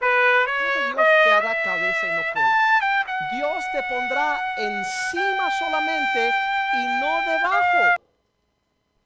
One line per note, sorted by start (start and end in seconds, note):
0.01 0.46 B4
0.46 0.93 C#5
0.97 1.40 D#5
1.40 2.34 E5
2.35 2.81 A5
2.81 3.04 G5
3.07 5.15 F#5
5.15 7.49 G5
7.50 7.96 F5